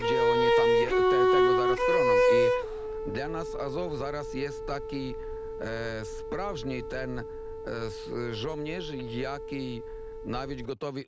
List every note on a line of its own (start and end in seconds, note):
0.00 0.87 A#4
0.90 1.77 F#4
1.77 2.61 B4
2.61 10.66 A4